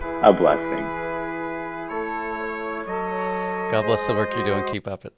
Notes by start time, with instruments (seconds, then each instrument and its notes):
0.00 bassoon E3, saxophone E4, flute G#4, trumpet B4
1.88 bassoon A3, flute A4, trumpet C#5
2.40 flute C#5
2.86 bassoon F#3, saxophone A4, trumpet D#5
3.79 bassoon G#3, saxophone G#4, flute C5
4.28 saxophone F#4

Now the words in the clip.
a blessing. God bless the work you're doing. Keep up it.